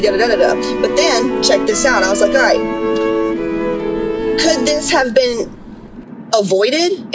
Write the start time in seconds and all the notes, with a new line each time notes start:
0.00 B2 D4 F#4 B4
0.85 B3
1.27 A3 C#4
1.68 G#3 B3 E4 E5
2.11 D5
2.50 A3 C#5
3.35 E3 G#3 B4
3.78 A4
4.19 A2 C#4